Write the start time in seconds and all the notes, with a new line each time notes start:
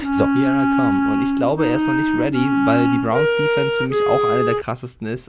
0.00 C#4
1.54 D#4
2.30 C#4
3.11 A#4
3.89 G#4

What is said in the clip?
So, Here I come. Und ich glaube, er ist noch nicht ready, weil die Browns Defense für mich auch eine der krassesten ist.